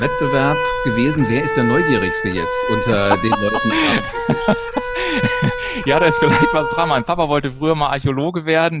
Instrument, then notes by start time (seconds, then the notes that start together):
oboe
0.00 B4
1.18 A4
2.35 B4
2.95 C#5
4.12 A#4
4.72 B4
5.87 A#4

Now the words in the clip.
Wettbewerb gewesen. Wer ist der Neugierigste jetzt unter den Leuten? ja, da ist vielleicht was dran. Mein Papa wollte früher mal Archäologe werden.